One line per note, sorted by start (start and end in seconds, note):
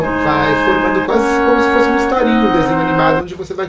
0.00 1.06 G#3
0.00 1.09 D#4
0.00 1.08 C5
0.00 1.07 G#5
1.06 2.13 A#3
1.06 2.15 C#4
1.06 2.15 C#5
1.06 3.21 F#5
2.15 3.21 C4
2.15 3.21 D#4
2.15 2.68 D#5
2.70 3.21 C5